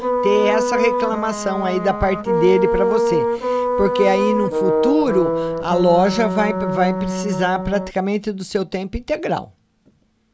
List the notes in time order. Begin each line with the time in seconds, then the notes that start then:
0.00 B3
1.11 G#3
2.24 A#3
3.40 B3
4.50 D#3
5.05 E3
5.68 F#3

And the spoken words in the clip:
Ter essa reclamação aí da parte dele para você. Porque aí no futuro a loja vai, vai precisar praticamente do seu tempo integral.